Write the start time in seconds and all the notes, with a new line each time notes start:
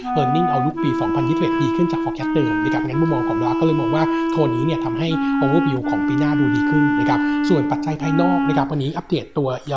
0.00 B3
0.73 E4
2.17 D#4
2.89 E4
5.06 C#4
5.80 D4
7.97 C#4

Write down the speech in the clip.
e a r n i n g เอาลุกปี 2021 ดีขึ้นจาก forecast เดิมนะครับงั้นมุมมองของเราก็เลยมองว่าโทนนี้เนี่ยทำให้ overview ของปีหน้าดูดีขึ้นนะครับส่วนปัจจัยภายนอกนะครับวันนี้อัปเดตตัว